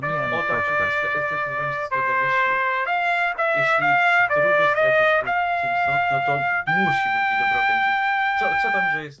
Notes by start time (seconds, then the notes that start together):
0.02 D5
1.90 C5
2.85 F5
3.37 E5
3.81 F5
4.29 D5
4.74 D#5
5.26 F5
6.66 G5